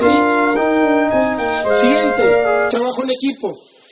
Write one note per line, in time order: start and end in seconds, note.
0.00 0.57 D4
0.00 0.54 F4
0.00 1.07 A#4
0.00 0.55 F5
0.55 1.64 D#4
0.55 0.83 D#4
0.55 1.09 G5
0.83 1.10 D4
1.07 1.38 C4
1.07 2.15 D#5
1.07 1.37 G#5
1.37 1.64 A#3
1.37 1.64 G5
1.64 2.18 G#3
1.64 2.18 C5
1.64 2.71 F5
2.20 2.71 A#3
2.20 2.45 A#4
2.20 2.71 D5
2.45 2.71 G#4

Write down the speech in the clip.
ahí. Siguiente, trabajo en equipo.